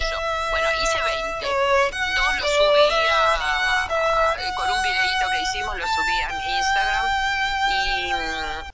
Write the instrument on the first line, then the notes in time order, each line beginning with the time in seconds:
violin
0.00 E5
1.43 C#5
1.92 F#5
2.42 D5
2.90 E5
3.40 F#5
3.89 E5
4.37 F#5
5.80 A5
6.28 G5